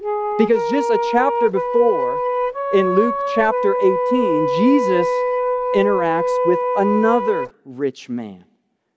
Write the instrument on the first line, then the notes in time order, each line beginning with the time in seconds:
saxophone
0.00 G#4
0.50 A#4
1.52 B4
2.52 C#5
3.48 B4